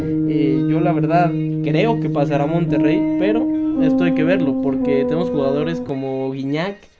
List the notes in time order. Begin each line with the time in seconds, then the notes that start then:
0.00 D#3
2.67 D#4
3.75 C4
4.80 B3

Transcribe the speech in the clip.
Eh, yo la verdad creo que pasará Monterrey, pero esto hay que verlo, porque tenemos jugadores como Guiñac,